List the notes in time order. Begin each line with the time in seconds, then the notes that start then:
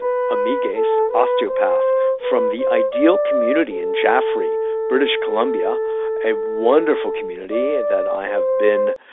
0.00 B4
0.73 A4
1.09 B4
1.46 C5
2.20 B4
2.57 C5
2.91 D5
3.69 A4
7.49 D5
8.24 C5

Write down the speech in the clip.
Amigues, osteopath from the Ideal Community in Jaffrey, British Columbia, a wonderful community that I have been